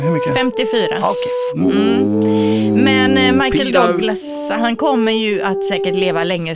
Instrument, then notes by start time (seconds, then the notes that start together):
horn
0.00 B4
0.51 A4
1.05 B4
1.60 G4
2.09 A4
2.60 G4
3.68 F#4
4.21 D4
4.75 A4
5.26 G4